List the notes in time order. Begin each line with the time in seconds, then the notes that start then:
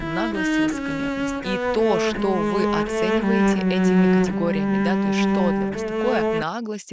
0.00 E4
0.34 D#4
0.71 C#4
1.43 B3
1.79 A3
2.16 G#3
2.86 A3
3.21 G3
3.56 F#3
4.30 G3
5.73 A3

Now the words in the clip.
наглость и высокомерность. И то, что вы оцениваете этими категориями, да, то есть что для вас такое наглость